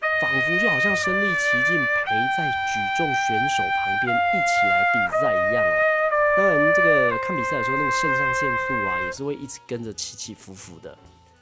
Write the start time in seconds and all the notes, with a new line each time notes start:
0.01 D#5
1.03 D5
2.06 G5
4.06 F5
5.11 D#5
6.10 D5
7.11 C5